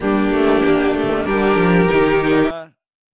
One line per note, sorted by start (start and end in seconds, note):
0.00 0.31 G3
0.00 1.24 A#3
0.00 1.26 D4
0.00 1.25 G4
0.31 0.62 A3
0.63 0.94 A#3
0.94 1.25 A3
1.24 1.56 G3
1.24 1.87 D4
1.24 2.51 G4
1.24 2.51 A#4
1.56 1.88 F3
1.89 2.51 D#3
1.89 2.51 D#4